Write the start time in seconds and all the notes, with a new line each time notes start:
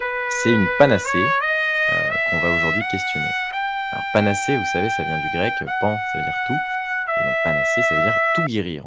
0.00 B4
1.05 C#5
1.41 D#5
2.10 E5
2.80 F#5
3.52 G5
5.66 F#5
7.07 E5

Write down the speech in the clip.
C'est une panacée euh, qu'on va aujourd'hui questionner. Alors panacée, vous savez, ça vient du grec, pan, ça veut dire tout. Et donc panacée, ça veut dire tout guérir.